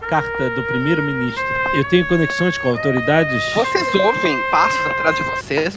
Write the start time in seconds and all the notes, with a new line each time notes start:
0.01 A#4
1.36 C5
1.81 C#5
2.74 D#5
3.63 C5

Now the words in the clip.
carta do primeiro-ministro. Eu tenho conexões com autoridades. Vocês ouvem passos atrás de vocês,